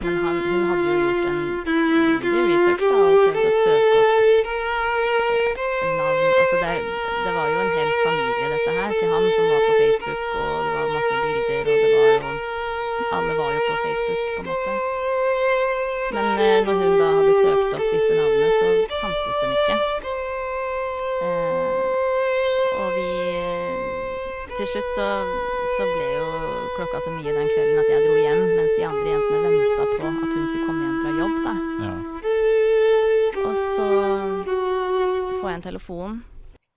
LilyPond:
\new Staff \with { instrumentName = "violin" } { \time 4/4 \tempo 4 = 54 f'4. e'8 f'8 g'8 a'4 | ais'4 c''4 ais'2 | a'4 ais'4. a'8 ais'4~ | ais'4 c''4. ais'16 a'16 g'4 |
a'4 d''4 c''2~ | c''2 b'2~ | b'8 a'4. gis'4 e'4~ | e'4 a'4 g'4 fis'4 | }